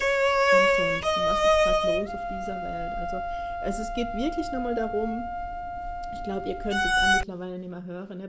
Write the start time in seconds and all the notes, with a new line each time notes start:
0.00 C#5
1.02 D#5
2.06 F5
6.70 F#5